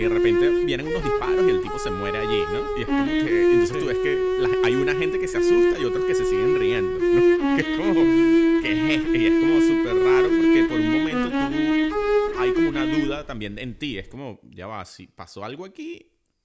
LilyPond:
\new Staff \with { instrumentName = "viola" } { \time 4/4 \tempo 4 = 146 f'2 ais'8 gis'8 fis'4 | gis'2. cis'8 dis'8 | f'4 fis'2.~ | fis'4 f'4 fis'2~ |
fis'4 f'4 cis'8 dis'8 e'4~ | e'4 dis'4 e'2 | fis'4 e'4 dis'4 b8 cis'8 | dis'4 gis'4 fis'8 e'8 dis'4 | }